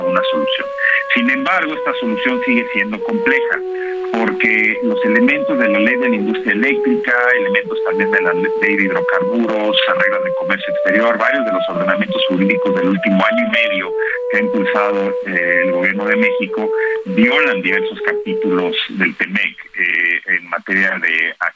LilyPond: \new Staff \with { instrumentName = "horn" } { \time 4/4 \tempo 4 = 102 c''4 cis''2 b'4~ | b'4 ais'4 fis'2 | b'4 cis''4 b'8 fis'8 gis'4 | b'4 a'2 b'4 |
c''2 d''4 e''4 | d''8 c''8 b'4 e''4 d''8 a'8 | b'2 c''4 b'4 | a'4 b'4 a'8 gis'8 a'4 | }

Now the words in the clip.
una solución. Sin embargo, esta solución sigue siendo compleja porque los elementos de la ley de la industria eléctrica, elementos también de la ley de hidrocarburos, reglas de comercio exterior, varios de los ordenamientos jurídicos del último año y medio que ha impulsado eh, el gobierno de México, violan diversos capítulos del TEMEC eh, en materia de